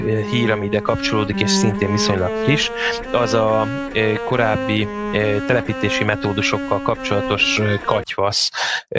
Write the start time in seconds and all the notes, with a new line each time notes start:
0.00 G#3
0.86 C#4
1.32 G3
1.75 G#3
2.18 A3
2.60 A#3
3.04 C4
3.50 C#4
3.91 A#3
4.34 C4
4.80 G#3
5.21 C#4
5.69 C4
6.08 C#4
6.95 C4
7.40 C#4
7.60 F4
7.81 A#3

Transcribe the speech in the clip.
hír, ami ide kapcsolódik, és szintén viszonylag friss, az a korábbi telepítési metódusokkal kapcsolatos katyvasz